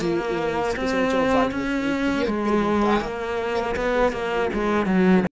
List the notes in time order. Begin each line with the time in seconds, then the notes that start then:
0.00 A#3
0.76 C4
1.51 C#4
2.26 G#3
3.00 A#3
3.75 B3
4.12 A#3
4.53 G#3
4.85 F#3